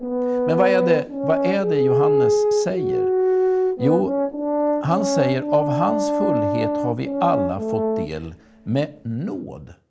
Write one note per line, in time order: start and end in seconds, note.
0.00 1.08 B3
1.09 1.59 C#4
1.59 2.67 G#4
2.70 3.77 F#4
3.77 4.02 B3
4.02 4.29 C#4
4.32 4.84 D4
4.84 5.37 C#4
5.37 6.99 D4
7.03 7.55 C#4
7.55 8.09 A3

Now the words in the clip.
Men vad är, det, vad är det Johannes säger? Jo, han säger av hans fullhet har vi alla fått del med nåd